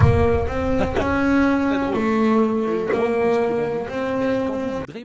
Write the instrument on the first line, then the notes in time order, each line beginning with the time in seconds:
double bass
0.00 A#3
0.47 C4
0.97 C#4
1.93 A3
2.93 A#3
3.88 C4